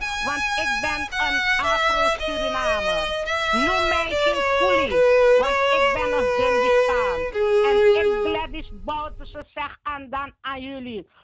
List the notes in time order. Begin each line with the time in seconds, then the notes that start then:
0.00 G#5
1.11 F#5
1.63 E5
2.19 D#5
3.25 E5
4.10 D5
4.33 C#5
4.90 B4
5.43 C#5
5.96 B4
7.32 G#4